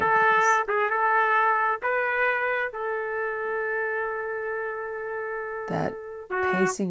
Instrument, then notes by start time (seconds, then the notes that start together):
trumpet
0.00 A4
0.68 G#4
0.90 A4
1.82 B4
2.72 A4
6.29 F#4